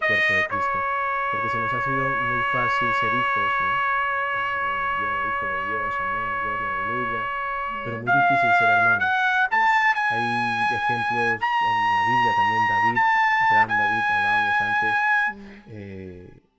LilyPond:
\new Staff \with { instrumentName = "trumpet" } { \time 4/4 \tempo 4 = 125 dis''4 cis''2.~ | cis''1~ | cis''1~ | cis''1~ |
cis''8. f''2 fis''4 a''16~ | a''8. gis''2. ais''16~ | ais''2. a''4~ | a''8 gis''2.~ gis''8 | }